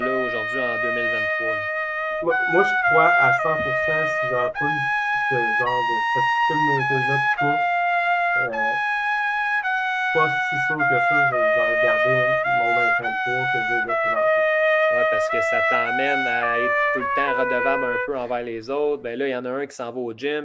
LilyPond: \new Staff \with { instrumentName = "trumpet" } { \time 4/4 \tempo 4 = 106 dis''1 | fis''4 f''4 dis''2 | gis''2 ais''2 | gis''4 f''2 gis''4~ |
gis''4 fis''2 f''4 | dis''2 f''4 fis''4~ | fis''8 e''8 dis''2 e''4 | fis''4 d''4 cis''8 b'4. | }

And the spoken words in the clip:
là aujourd'hui en 2023. Moi, je crois à 100% si j'avais pas eu ce genre de cette communauté-là de course, euh, je suis pas si sûr que ça, j'aurais gardé mon maintien de poids que j'ai là présentement. Oui, parce que ça t'emmène à être tout le temps redevable un peu envers les autres. Ben là, il y en a un qui s'en va au gym.